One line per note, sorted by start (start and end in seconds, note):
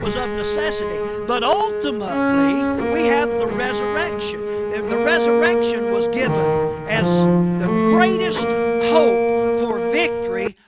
0.03 2.08 G#3
2.08 2.78 C#4
2.79 3.49 A#3
3.49 4.88 G#3
4.88 6.27 A#3
6.27 6.97 D#3
6.98 7.66 F3
7.66 8.36 A3
8.37 10.47 A#3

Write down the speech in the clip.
was of necessity. But ultimately, we have the resurrection. Uh, the resurrection was given as the greatest hope for victory